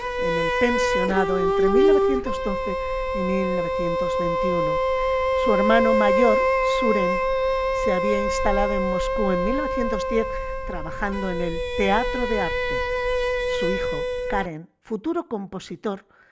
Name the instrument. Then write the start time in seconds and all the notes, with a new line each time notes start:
viola
0.00 B4
1.12 G4
2.24 C5
11.12 B4